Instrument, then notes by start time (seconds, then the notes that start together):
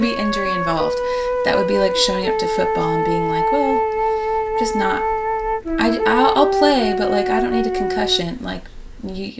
flute
0.00 C#5
0.76 B4
2.23 A4
5.64 E4
5.98 A4
6.35 G4
6.75 F#4